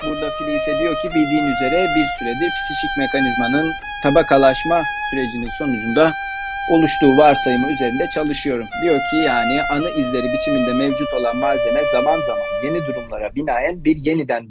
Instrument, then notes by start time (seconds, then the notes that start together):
violin
0.00 D#5
1.11 F5
2.17 G5
3.81 G#5
5.46 G5
8.71 F5
9.79 D#5
10.88 D5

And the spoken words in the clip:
burada Felice diyor ki bildiğin üzere bir süredir psikik mekanizmanın tabakalaşma sürecinin sonucunda oluştuğu varsayımı üzerinde çalışıyorum. Diyor ki yani anı izleri biçiminde mevcut olan malzeme zaman zaman yeni durumlara binaen bir yeniden